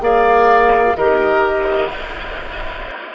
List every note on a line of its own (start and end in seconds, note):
0.00 0.94 A#3
0.00 0.94 G#4
0.00 0.96 D5
0.00 0.96 F5
0.96 1.91 D#3
0.96 1.91 G4
0.96 1.90 A#4
0.96 1.89 D#5